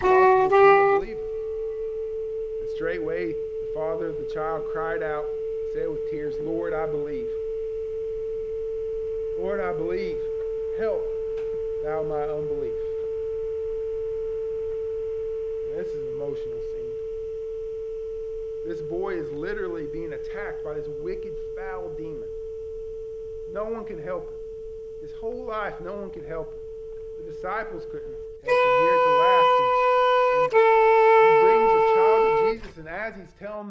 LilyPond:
\new Staff \with { instrumentName = "saxophone" } { \time 4/4 \tempo 4 = 59 fis'8 g'8 a'2.~ | a'1~ | a'1~ | a'1~ |
a'1~ | a'1~ | a'1 | b'2 a'2 | }